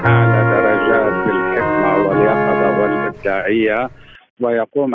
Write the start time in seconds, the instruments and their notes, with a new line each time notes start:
0.00 tuba A#2, trombone C#4, trumpet F4 A#4
0.53 tuba A#3
0.79 tuba G#3
1.02 trumpet F#4
1.08 tuba F#3
1.58 tuba D#3, trombone D#4, trumpet C5
2.08 tuba C#3, trombone G#3, trumpet F4 C#5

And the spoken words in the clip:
أعلى درجات الحكمة واليقظة والإبداعية ويقوم